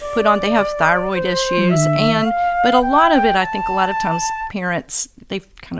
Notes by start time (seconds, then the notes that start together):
0.00 D5
1.14 C5
1.69 E5
2.24 F5
2.81 G5
3.39 A5